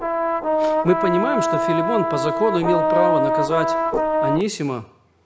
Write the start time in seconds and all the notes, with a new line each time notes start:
0.00 E4
0.43 D#4
0.85 E4
2.64 D#4
3.49 E4
3.95 D#4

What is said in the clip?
Мы понимаем, что Филимон по закону имел право наказать Анисима,